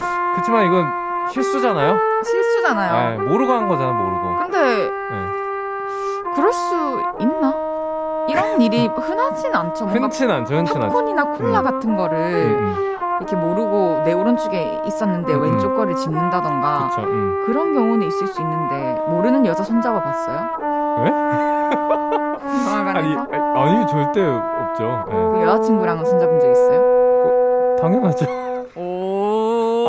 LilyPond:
\new Staff \with { instrumentName = "trombone" } { \time 4/4 \tempo 4 = 67 f'4. g'8 a'8 ais'8 e'8 g'8 | f'4 g'2 f'4 | dis'2.~ dis'8. d'16~ | d'8. c'8 dis'8 gis'8 g'16 f'16 dis'4~ dis'16~ |
dis'4 c'4 f'4 g'4~ | g'8 f'8 dis'4 e'4 d'4~ | d'4 cis'4 d'4 e'4 | a4 b2. | }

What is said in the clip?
그치만 이건 실수잖아요? 실수잖아요. 예, 모르고 한 거잖아, 모르고. 근데. 예. 그럴 수 있나? 이런 일이 흔하진 않죠. 뭔가 흔치 않죠, 흔치 않죠. 팝콘이나 콜라 음. 같은 거를. 음, 음. 이렇게 모르고 내 오른쪽에 있었는데 음, 음. 왼쪽 거를 짚는다던가 그쵸, 음. 그런 경우는 있을 수 있는데 모르는 여자 손잡아 봤어요? 왜? 영화관에서? 아니, 아니 절대 없죠. 네. 그 여자친구랑은 손잡은 적 있어요? 그, 당연하죠. 오,